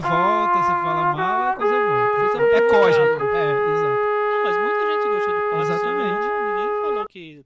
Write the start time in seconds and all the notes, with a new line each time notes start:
0.03 F4
1.17 F#4
1.60 G#4
2.38 A#4
3.18 G#4